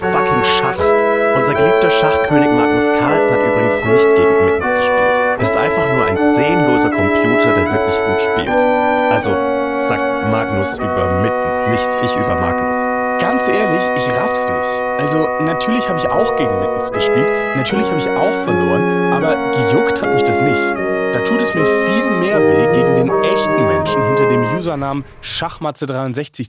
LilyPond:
<<
  \new Staff \with { instrumentName = "trumpet" } { \time 4/4 \tempo 4 = 78 cis''4 e''4 g''4 fis''4 | e''2 d''4 e''4 | fis''4 e''4 fis''4 g''4 | fis''2 dis''2~ |
dis''1~ | dis''2 e''4 fis''4 | gis''4 fis''4 f''4 dis''4~ | dis''2 cis''4 c''4 | }
  \new Staff \with { instrumentName = "horn" } { \time 4/4 a'4 b'4 cis''4 a'4 | b'4 a'4 b'4 a'4~ | a'4 gis'4 a'4 b'4 | cis''2 b'2~ |
b'1~ | b'2. ais'4 | gis'4 ais'4 f'4 ais'4 | gis'4 g'8 gis'8 ais'8 g'8 gis'4 | }
  \new Staff \with { instrumentName = "trombone" } { \time 4/4 fis'4 e'2 d'4~ | d'4 cis'4 fis'4 e'4 | d'4 e'2 d'4 | cis'2 fis'2~ |
fis'1~ | fis'2 gis'4 cis'4~ | cis'1 | c'4 ais4 dis'2 | }
  \new Staff \with { instrumentName = "tuba" } { \time 4/4 fis4 gis4 a4 d'4 | gis4 a4 b4 cis'4 | d'2 cis'4 b4 | ais2 b2~ |
b1~ | b4 ais4 gis4 fis4 | f4 ais4 gis4 fis4 | gis4 dis8 f8 g8 dis8 gis4 | }
>>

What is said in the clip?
fucking Schach. Unser geliebter Schachkönig Magnus Carlsen hat übrigens nicht gegen Mittens gespielt. Es ist einfach nur ein seelenloser Computer, der wirklich gut spielt. Also sagt Magnus über Mittens, nicht ich über Magnus. Ganz ehrlich, ich raff's nicht. Also, natürlich habe ich auch gegen Mittens gespielt, natürlich habe ich auch verloren, aber gejuckt hat mich das nicht. Da tut es mir viel mehr weh, gegen den echten Menschen hinter dem Usernamen Schachmatze63